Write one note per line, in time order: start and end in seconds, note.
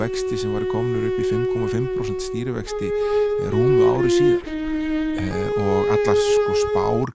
0.00 2.62 F#4
2.66 3.51 G#4
3.51 3.95 F#4
3.96 4.40 F4
4.46 5.30 D#4
5.30 7.03 G#4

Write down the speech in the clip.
vexti sem var komnur upp í 5,5% stýrivexti eh, rúmu ári síðar og allar sko spár